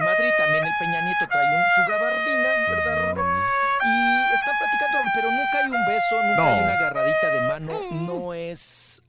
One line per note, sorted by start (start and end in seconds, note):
0.00 0.62 D#5
0.62 1.25 G#5
1.30 1.88 F5
1.88 3.15 D#5
3.16 3.79 C#5
3.80 4.42 G5
4.42 5.05 G#5
5.05 5.68 G5
5.72 6.94 F5
6.94 7.57 D#5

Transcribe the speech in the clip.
Madrid también el Peña Nieto trae un, su gabardina, ¿verdad, Rorro? Y están platicando, Raúl, pero nunca hay un beso, nunca No. hay una agarradita de mano, no es